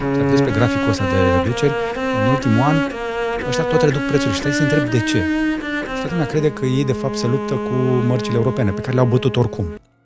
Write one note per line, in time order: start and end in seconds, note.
0.00 0.49 C#3
0.49 0.98 C#4
0.98 1.46 C4
1.47 1.95 A#3
1.95 2.41 C4
2.41 2.90 C#4
2.90 3.39 A#3
3.41 3.90 B3
3.92 4.41 C#4
4.42 4.87 D4
4.87 5.60 D#4
5.61 5.85 D4
5.86 6.08 C4
6.08 6.32 A#3
6.35 9.77 G#3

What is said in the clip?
Și dacă tu pe graficul ăsta de reduceri, în ultimul an, ăștia tot reduc prețurile și stai să întreb de ce. Și toată lumea crede că ei, de fapt, se luptă cu mărcile europene, pe care le-au bătut oricum.